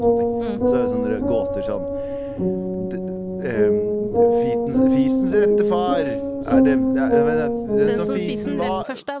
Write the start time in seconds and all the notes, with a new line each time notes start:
0.00 A#3
0.60 B3
1.20 C#4
2.39 F#3
3.53 G#3
4.13 A#3
4.74 C4
5.31 G#3
5.87 C#4
6.50 C4
7.09 A#3
7.67 G#3